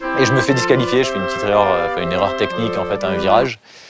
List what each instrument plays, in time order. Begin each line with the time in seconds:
0.00 bassoon C4, clarinet E4, oboe G4, flute C5
0.46 bassoon F3, clarinet F4, oboe A4
0.73 oboe B4, flute D5
0.97 bassoon C4, clarinet G4, oboe C5, flute E5
1.49 bassoon B3, oboe D5, flute F5
1.98 bassoon C4, oboe C5, flute E5
2.49 bassoon F3, clarinet A4, flute D5
2.97 bassoon G3, clarinet G4, oboe B4
3.25 clarinet F4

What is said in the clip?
Et je me fais disqualifier. Je fais une petite erreur, euh, enfin, une erreur technique, en fait, à un virage.